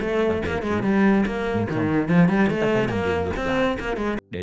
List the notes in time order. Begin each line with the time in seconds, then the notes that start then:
0.00 A3
0.45 A#3
0.62 G#3
0.82 G3
1.25 A#3
1.69 D#3
2.08 F3
2.28 G3
2.49 A3
2.88 A#3
3.36 C4
3.79 A#3
3.96 G#3